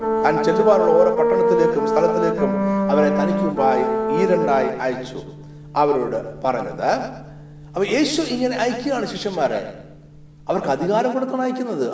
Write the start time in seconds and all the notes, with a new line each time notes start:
0.00 A3
1.14 A#3
1.76 A3
2.35 G3
3.55 A3
4.71 D3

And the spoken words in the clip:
താൻ ചെല്ലുവാനുള്ള ഓരോ പട്ടണത്തിലേക്കും സ്ഥലത്തിലേക്കും അവരെ തനിക്ക് മുമ്പായി ഈരണ്ടായി അയച്ചു. അവരോട് പറഞ്ഞത് അപ്പൊ യേശു ഇങ്ങനെ അയക്കുകയാണ് ശിഷ്യന്മാരെ അവർക്ക് അധികാരം കൊടുത്താണ് അയക്കുന്നത്.